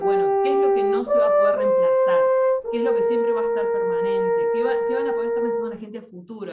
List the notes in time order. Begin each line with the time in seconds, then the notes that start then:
0.00 G4
1.06 D5
1.56 C5
2.64 A#4